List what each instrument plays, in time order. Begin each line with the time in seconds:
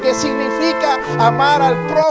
0.00 double bass A3, saxophone E4, trumpet A4, violin C5
1.03 double bass D3, saxophone F4, violin B4
1.51 double bass E3, saxophone E4, trumpet G#4
1.80 saxophone D4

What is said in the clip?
¿Qué significa amar al,